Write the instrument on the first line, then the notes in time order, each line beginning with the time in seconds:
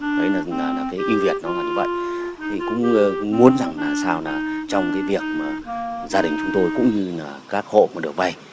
clarinet
0.00 D4
0.47 C4
0.95 G4
1.42 F4
2.37 D#4
2.57 F4
2.80 G4
3.28 C4
3.74 D4
4.21 D#4
4.67 D4
5.16 D#4
5.64 A#3
6.08 D#4